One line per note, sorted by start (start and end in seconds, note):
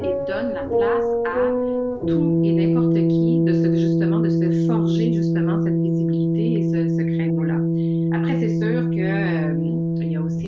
0.00 0.67 C#4
0.70 1.32 A#3
1.32 2.00 B3
2.02 10.45 E3